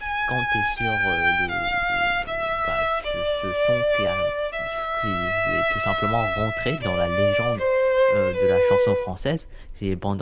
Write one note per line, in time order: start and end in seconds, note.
0.00 0.76 G#5
0.76 1.48 G5
1.48 2.24 F5
2.26 3.02 E5
3.04 4.52 D5
4.52 6.79 E5
6.81 7.57 D5
7.58 8.33 C5
8.33 9.09 B4